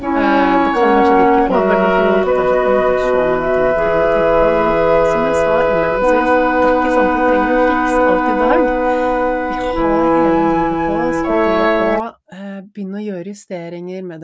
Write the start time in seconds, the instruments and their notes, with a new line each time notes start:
0.00 bassoon C#4, clarinet E4, oboe C#5, flute G#5
0.73 bassoon A#3, clarinet C#4, flute F#5
1.48 bassoon F#3, clarinet F#4, oboe A#4, flute E5
2.23 bassoon B3, oboe B4, flute D#5
3.00 bassoon B2
3.37 flute E5
3.75 bassoon E3, clarinet G#4
5.98 bassoon B3, clarinet D#4, flute F#5
9.72 bassoon E3, clarinet E4
9.78 flute G#5
11.23 bassoon A3, oboe C#5, flute E5